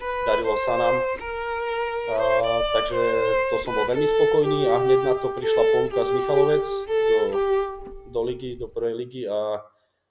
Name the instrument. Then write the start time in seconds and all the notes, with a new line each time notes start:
violin
0.00 B4
0.44 C5
1.19 A#4
2.18 C5
2.43 D5
2.90 C5
3.66 B4
3.94 A4
4.43 G4
5.41 A4
5.90 G4
6.86 A4
7.32 G4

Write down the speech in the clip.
darilo sa nám. Uh, takže to som bol veľmi spokojný a hneď na to prišla ponuka z Michalovec do, do ligy, do prvej ligy a